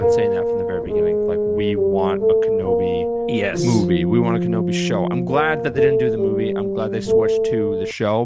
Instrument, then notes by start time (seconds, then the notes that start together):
tuba
0.00 A#3
0.88 G#3
1.76 G3
2.19 A3
2.64 A#3
3.53 F3
5.28 A#3
5.76 A3
6.17 G3
7.06 A3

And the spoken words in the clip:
been saying that from the very beginning. Like, we want a Kenobi Yes, movie. We want a Kenobi show. I'm glad that they didn't do the movie. I'm glad they switched to the show